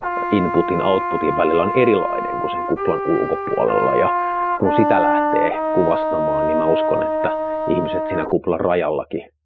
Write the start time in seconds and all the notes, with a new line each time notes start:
0.02 F4
2.76 G4
3.68 F4
4.63 D4
5.52 D#4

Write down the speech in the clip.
inputin outputin välillä on erilainen kuin sen kuplan ulkopuolella. Ja kun sitä lähtee kuvastamaan, niin mä uskon, että ihmiset siinä kuplan rajallakin